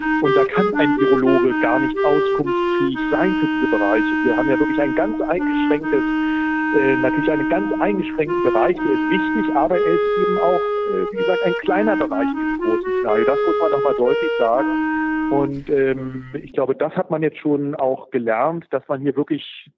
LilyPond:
\new Staff \with { instrumentName = "clarinet" } { \time 4/4 \tempo 4 = 124 dis'8 g'8 gis'8 d'8 g'8 f'8 dis'4 | g'4 f'4 dis'2~ | dis'2. d'4 | dis'1~ |
dis'4 f'4 dis'2 | gis'2. ais'4 | dis'4 cis'8 dis'8 f'8 fis'8 gis'4~ | gis'4 ais'4 dis'2 | }